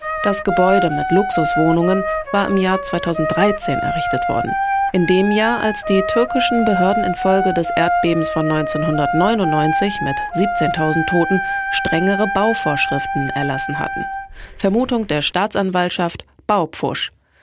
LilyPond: \new Staff \with { instrumentName = "flute" } { \time 4/4 \tempo 4 = 134 dis''4 f''4 fis''4 f''4 | dis''4 cis''2 dis''4 | f''2 g''4 gis''4~ | gis''4 dis''4 f''2 |
fis''4 f''4 dis''2 | f''4 g''4 gis''4 f''4 | g''1~ | g''1 | }